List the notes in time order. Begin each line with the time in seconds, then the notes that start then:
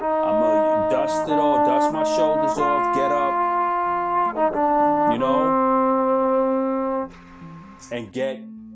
0.00 D#4
1.27 D4
1.91 D#4
2.58 F4
4.35 D#4
4.52 D4
5.17 C4